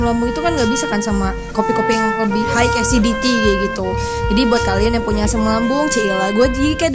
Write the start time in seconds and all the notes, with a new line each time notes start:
0.00 A#4
1.55 A4
2.29 A#4
3.02 C5
3.83 A#4
5.34 C5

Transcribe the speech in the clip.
lambung itu kan nggak bisa kan sama kopi-kopi yang lebih high acidity kayak gitu. Jadi buat kalian yang punya asam lambung cila gue jadi kayak